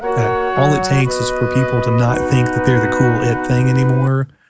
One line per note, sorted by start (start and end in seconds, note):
0.00 0.51 A#3
0.00 2.06 F#4
0.00 1.04 C#5
0.00 1.02 F#5
0.54 1.03 F#3
1.03 2.04 B3
1.03 2.06 B4
1.03 2.07 D#5
2.04 4.07 B2
2.04 4.07 D#4
2.04 4.07 F#4
2.04 4.07 B4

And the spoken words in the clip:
Uh, all it takes is for people to not think that they're the cool it thing anymore,